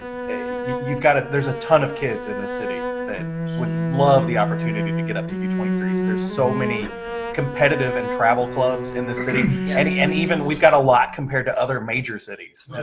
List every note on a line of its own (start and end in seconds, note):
0.00 1.02 B3
1.02 2.07 A#3
2.07 3.12 B3
3.18 5.28 E3
5.30 6.29 F#3
6.29 6.81 G#3
6.87 7.35 A#3
7.35 8.41 B3
8.41 9.46 B2
9.46 10.52 F#3